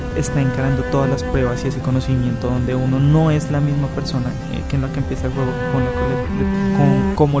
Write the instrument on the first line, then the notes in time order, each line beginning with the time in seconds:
cello
0.00 B3
1.79 C4
5.35 B3
6.28 G3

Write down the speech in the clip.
está encarando todas las pruebas y ese conocimiento donde uno no es la misma persona eh, que en la que empieza el juego con, la, con cómo